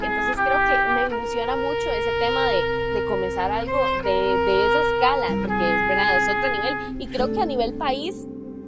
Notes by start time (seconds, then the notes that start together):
0.00 G#4
0.36 G4
1.10 A#4
3.66 C5
4.03 A#4
5.48 G#4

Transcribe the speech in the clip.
Entonces creo que me ilusiona mucho ese tema de, de comenzar algo de, de esa escala, porque es verdad, es otro nivel. Y creo que a nivel país